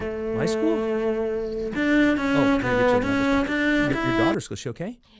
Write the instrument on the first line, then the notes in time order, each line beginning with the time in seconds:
cello
0.00 A3
1.75 D4
2.17 C#4
2.62 B3
3.02 C#4
3.47 D4
3.93 E4